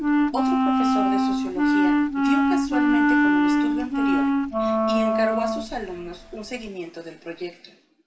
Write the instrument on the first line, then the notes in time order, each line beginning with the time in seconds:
clarinet
0.00 D4
0.32 C4
1.54 D4
2.10 C#4
2.67 D4
3.89 C#4
4.50 A3